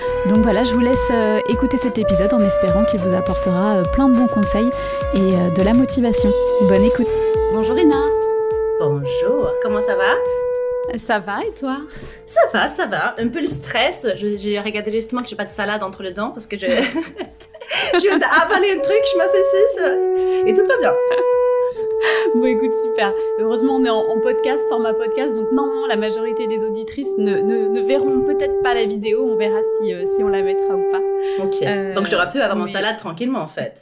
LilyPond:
\new Staff \with { instrumentName = "horn" } { \time 4/4 \tempo 4 = 60 b'2 d''4 cis''4~ | cis''2 b'4 a'4~ | a'4 b'2 a'4~ | a'1~ |
a'2~ a'8. cis''4 fis'16~ | fis'8. b'4 a'2~ a'16~ | a'2. g'4~ | g'4 a'4 g'2 | }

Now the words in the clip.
Donc voilà, je vous laisse euh, écouter cet épisode en espérant qu'il vous apportera plein de bons conseils et de la motivation. Bonne écoute. Bonjour Ina. Bonjour, comment ça va? Ça va et toi? Ça va, ça va. Un peu le stress. J'ai regardé justement que j'ai pas de salade entre les dents parce que je, je viens d'avaler un truc, je m'associe et tout va bien. Bon, écoute, super. Heureusement, on est en, podcast, format podcast, donc normalement, la majorité des auditrices ne, ne, verront peut-être pas la vidéo. On verra si, euh, si on la mettra ou pas. Ok. Euh, donc, j'aurais pu avoir mon salade tranquillement, en fait.